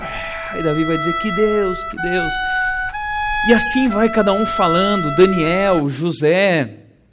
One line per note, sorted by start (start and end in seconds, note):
0.00 1.94 E5
1.96 2.92 F#5
2.92 3.89 G#5
3.89 5.82 E5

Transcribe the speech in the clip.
Ah", e Davi vai dizer: Que Deus, que Deus. E assim vai cada um falando, Daniel, José,